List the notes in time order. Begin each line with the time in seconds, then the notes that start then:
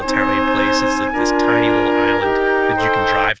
0.00 C4 D#4 C5 G#5
1.12 D4 F4 A#4
2.20 D#4 G4 G5
2.75 A4 C5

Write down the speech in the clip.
Italian place. It's like this tiny little island that you can drive